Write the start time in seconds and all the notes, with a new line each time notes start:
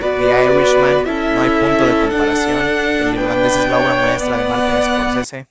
0.00 B3 F#4 B4 D5
1.04 C#4 E4 A4 E5
2.09 D4 F#5
3.14 B3 B4 G5
3.69 C#5
4.19 B3 D5 F#5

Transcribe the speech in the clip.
The Irishman. No hay punto de comparación. El Irlandés es la obra maestra de Martin Scorsese.